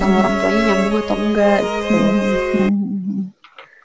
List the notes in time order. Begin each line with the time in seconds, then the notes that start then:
0.00 C#4 G#4 C#5 E5
0.90 G#3 D#5
1.40 C5
1.61 A#4
1.82 C5
2.28 F#4